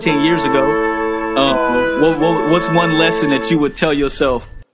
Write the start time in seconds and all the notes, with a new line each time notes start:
0.00 A3 E4 A4 C#5
1.45 G#3 B4
2.18 A3 A4 C#5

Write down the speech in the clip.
10 years ago. Uh, what, what, what's one lesson that you would tell yourself